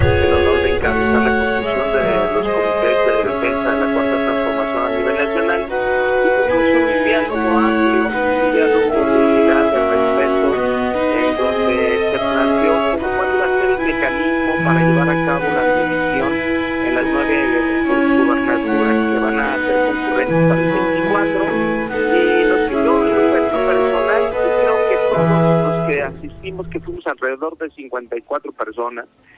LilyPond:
<<
  \new Staff \with { instrumentName = "clarinet" } { \time 4/4 \tempo 4 = 74 cis''4 fis''4 e''4 dis''4 | e''2. fis''4 | gis''4 fis''2 e''4~ | e''4 dis''2 e''4 |
fis''4 gis''2 fis''4 | gis''2. fis''4~ | fis''4 gis''2 fis''4 | e''2 dis''4 e''4 | }
  \new Staff \with { instrumentName = "violin" } { \time 4/4 gis'4 cis''2 c''4 | cis''2. b'4~ | b'4 cis''4 b'8 a'8 gis'4 | fis'4. b'8 dis''4. cis''8 |
b'1~ | b'2 cis''2 | b'2. a'4 | gis'4 cis''4 b'2 | }
  \new Staff \with { instrumentName = "viola" } { \time 4/4 f'4 fis'4 gis'2~ | gis'2 a'4 fis'4 | e'8 dis'8 e'4 dis'4 e'4 | cis'4 b8 dis'8 gis'8 a'8 gis'4 |
fis'4 e'2 dis'4 | e'1 | dis'4 e'2 dis'4 | e'4 fis'8 gis'8 a'4 gis'4 | }
  \new Staff \with { instrumentName = "double bass" } { \time 4/4 b4 a4 gis8 fis8 gis4 | cis'2. dis'4 | e'4 a4 b4 cis'4 | ais4 b4 c'4 cis'4 |
dis'4 e'4 e4 b4 | e'4 dis'4 cis'4 a4 | b4 e8 fis8 gis8 a8 b4 | cis'8 b8 ais4 b4 e4 | }
>>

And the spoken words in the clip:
el honor de encabezar la construcción de los comités de defensa de la cuarta transformación a nivel nacional. Y tuvimos un diálogo amplio, un diálogo de unidad, de respeto, en donde se planteó cómo, cuál iba a ser el mecanismo para llevar a cabo la medición en las nueve eh, gubernaturas que van a ser concurrentes para el 24 y nos que yo en lo, personal y creo que todos los que asistimos que fuimos alrededor de 54 personas